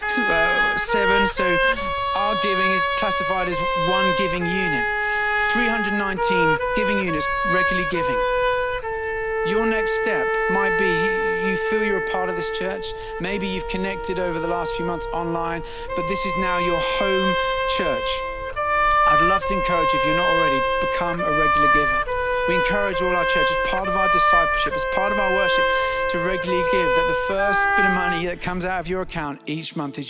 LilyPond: \new Staff \with { instrumentName = "oboe" } { \time 4/4 \tempo 4 = 68 gis'4 ais'8 c''8 cis''2 | c''4 gis'2 ais'8 b'8 | cis''4 b'4 a'2~ | a'2. ais'4~ |
ais'2 c''2~ | c''4 d''4 c''2 | d''4 b'4 c''4 d''4 | c''2 b'4 g'4 | }